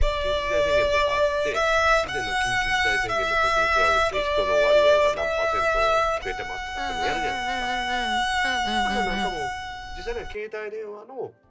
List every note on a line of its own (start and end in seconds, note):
0.01 1.53 D5
1.53 2.05 E5
2.07 3.08 F#5
3.08 4.11 E5
4.12 5.16 D5
5.16 6.19 E5
6.22 10.34 F#5